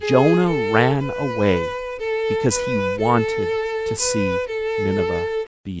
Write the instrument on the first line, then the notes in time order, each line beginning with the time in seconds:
violin
0.00 G#4
0.46 A4
0.99 B4
1.98 A4
2.48 B4
2.98 A4
3.98 B4
4.47 A4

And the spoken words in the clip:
Jonah ran away because he wanted to see Nineveh be